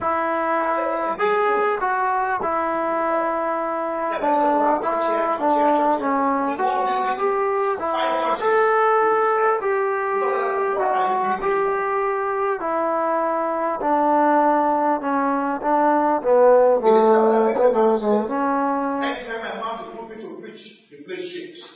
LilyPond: \new Staff \with { instrumentName = "trombone" } { \time 4/4 \tempo 4 = 100 e'2 gis'4 fis'4 | e'2. d'4 | e'4 d'4 cis'4 fis'4 | g'4 e'4 a'2 |
g'2 fis'4 g'4~ | g'4 e'2 d'4~ | d'4 cis'4 d'4 b4 | a4~ a16 b16 a8 gis8 cis'4. | }